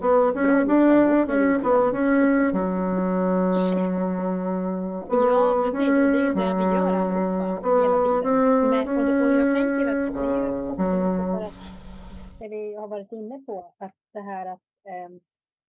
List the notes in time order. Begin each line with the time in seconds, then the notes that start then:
0.00 B3
0.34 C#4
0.67 D4
1.27 C#4
1.62 B3
1.92 C#4
2.52 F#3
5.08 B3
5.72 C#4
6.34 F#3
7.62 B3
8.22 C4
8.84 C#4
10.13 C#3
10.77 F#3